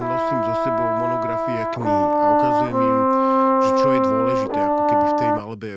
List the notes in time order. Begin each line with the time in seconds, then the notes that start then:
0.00 E4
1.83 D4
2.70 C4
4.51 D4